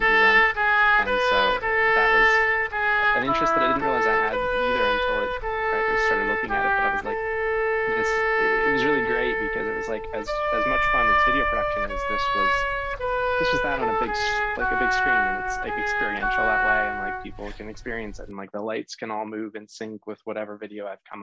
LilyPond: \new Staff \with { instrumentName = "oboe" } { \time 4/4 \tempo 4 = 111 a'4 gis'4 b'4 a'4~ | a'4 gis'4 e'4 a'4 | b'2 a'2 | g'4 a'2.~ |
a'2. d''4~ | d''2 cis''2 | b'4. a'8 gis'4 fis'4~ | fis'4 gis'4 fis'2 | }